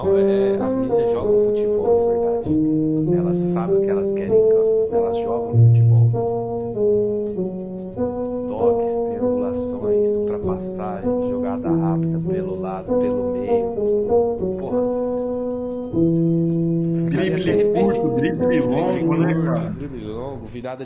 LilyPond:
\new Staff \with { instrumentName = "tuba" } { \time 4/4 \tempo 4 = 98 g4 c'8 ais8 gis4 ais4 | dis4 f4 g4 a4 | ais4 ais,4 ais4 gis4 | fis4 b4 ais4 b4 |
gis4 fis4 b4 e4 | fis4 b4 ais8 gis8 ais8 fis8 | b2 e2 | fis8 gis8 ais4 b4 e4 | }